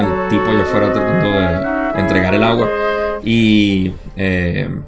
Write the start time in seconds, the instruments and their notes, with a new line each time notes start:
0.00 bassoon F#3, clarinet F#4, oboe A4, flute C#5
0.63 bassoon C4, flute D#5
0.95 oboe G#4
1.27 clarinet C#4, bassoon C#4, flute E5
1.62 clarinet D#4, oboe F#4
1.90 bassoon C#3, clarinet E4, oboe G#4
2.24 clarinet F#4, oboe A#4
2.56 bassoon G#3, clarinet G#4, oboe C5, flute D#5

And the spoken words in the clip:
el tipo allá afuera tratando de, entregar el agua. Y, eh,